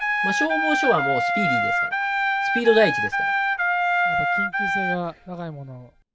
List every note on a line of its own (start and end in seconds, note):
0.00 0.48 G#5
0.48 0.96 G5
0.97 1.91 F5
1.91 2.62 G5
2.63 3.11 G#5
3.11 3.58 G5
3.58 4.52 F5
4.52 5.00 G5